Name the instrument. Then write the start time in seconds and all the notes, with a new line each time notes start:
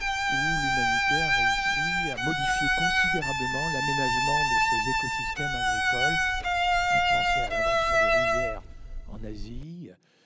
violin
0.00 G5
2.17 F#5
3.21 A5
5.35 F#5
6.43 F5
7.50 E5